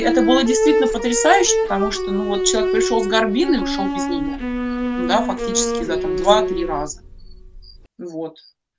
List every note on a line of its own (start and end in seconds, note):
0.00 0.45 E4
0.45 0.94 A4
0.98 1.46 A#4
1.46 1.68 A4
1.68 1.92 G4
1.93 3.39 F#4
3.39 4.38 C#4
4.39 5.38 B3
5.38 5.87 A#3
5.87 6.85 F#3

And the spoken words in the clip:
это было действительно потрясающе, потому что, ну, вот человек пришел с горбиной и ушел без нее. Да, фактически за там 2-3 раза. Вот.